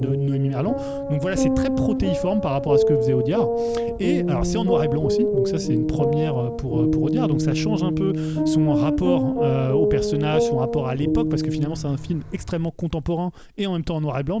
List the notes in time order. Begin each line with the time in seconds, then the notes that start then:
0.00 C#3
0.67 C#4
1.34 C4
2.03 C#4
2.66 A3
3.34 A#3
4.02 F3
4.66 A#3
5.02 G#3
5.32 G3
5.64 D#3
5.97 A#3
6.70 D#3
8.35 D#4
8.65 D4
9.03 C4
9.35 A#3
9.67 G#3
10.31 A#3
11.02 D#3